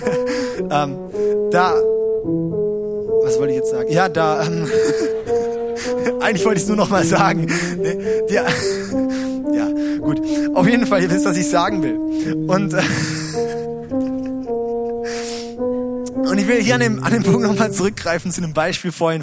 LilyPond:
\new Staff \with { instrumentName = "tuba" } { \time 4/4 \tempo 4 = 108 b4 fis4 gis4 a4 | e8 gis4 a2 gis8~ | gis8 a4 ais4 b4 g8 | fis8 e4 f8 g8 a8 b8 g8 |
c'4 d'4 dis'8 d'8 c'4 | d'4 dis'4 dis2 | ais4 c'4 ais2 | b4 c'4 c4 g4 | }